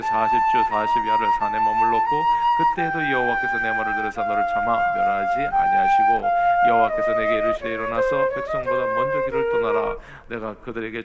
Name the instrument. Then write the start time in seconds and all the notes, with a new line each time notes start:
flute
0.00 A5
0.70 A#5
1.39 A5
2.05 A#5
2.76 G5
4.14 F5
5.50 G5
6.21 F5
6.88 D#5
7.61 C#5
7.96 C5
8.29 C#5
8.46 D#5
8.65 C5
9.30 A#4